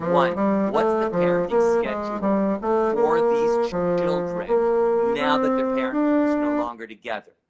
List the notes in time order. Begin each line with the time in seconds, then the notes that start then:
0.00 F3
0.35 G3
0.72 A3
1.11 F3
1.49 A#3
1.84 G#3
2.20 G3
2.61 A3
2.95 A#3
3.71 F3
4.46 A#3
5.17 C4
5.91 D4